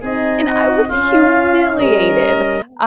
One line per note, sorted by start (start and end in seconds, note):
0.00 0.89 C4
0.00 0.89 D#4
0.00 0.43 G#4
0.00 0.91 D#5
0.47 0.88 F#4
0.88 2.62 C#4
0.88 1.77 C#4
0.88 1.75 F4
0.88 1.78 F5
1.78 2.62 G3
1.78 2.62 A#4
1.78 2.62 D#5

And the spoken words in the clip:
and I was humiliated. Oh.